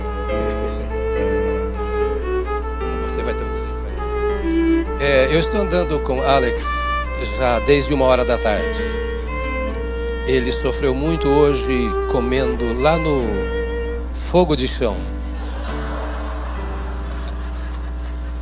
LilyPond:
\new Staff \with { instrumentName = "viola" } { \time 4/4 \tempo 4 = 136 gis'2 a'2 | gis'4 fis'8 gis'8 a'2~ | a'4 gis'4 e'4 a'4~ | a'2 ais'4 d''4 |
c''2 ais'2~ | ais'4 c''4 ais'2~ | ais'4 gis'4 g'2 | a'8 ais'8 c''4 ais'2 | }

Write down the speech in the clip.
Você vai traduzir para ele. É, eu estou andando com Alex já desde uma hora da tarde. Ele sofreu muito hoje comendo lá no fogo de chão.